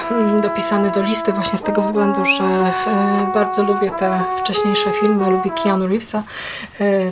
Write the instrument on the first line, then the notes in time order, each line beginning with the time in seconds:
trombone
0.00 E4
1.62 D#4
1.93 C#4
2.58 F#4
3.91 E4
4.18 F#4
4.53 G#4
5.18 F#4
5.48 E4